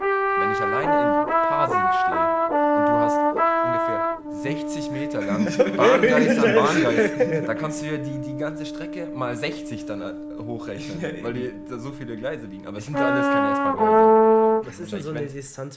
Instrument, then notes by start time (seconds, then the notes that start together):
trombone
0.00 G4
0.85 D4
1.28 E4
1.71 F#4
2.12 E4
2.51 D4
3.37 E4
4.17 D4
12.93 C#4
13.79 A3